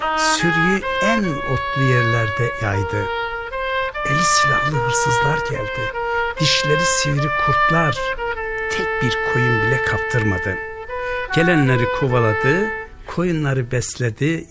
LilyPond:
\new Staff \with { instrumentName = "oboe" } { \time 4/4 \tempo 4 = 149 dis'4 gis'4 c''4 cis''4~ | cis''2~ cis''8. ais'4~ ais'16~ | ais'8. c''4 d''2 ais'16~ | ais'4.~ ais'16 c''4 ais'4 c''16~ |
c''4.~ c''16 d''2 c''16~ | c''16 ais'8 a'2.~ a'16~ | a'2. b'4 | fis'4 b'4 a'2 | }